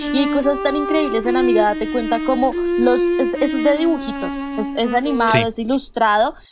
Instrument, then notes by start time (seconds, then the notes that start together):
viola
0.00 D4
0.42 G4
1.24 F4
1.68 D#4
2.52 F4
3.34 D#4
3.75 C#4
4.83 B3
5.04 A#3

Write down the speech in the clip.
Y hay cosas tan increíbles en Amiga, date cuenta como los, es, de dibujitos, es, animado, es ilustrado.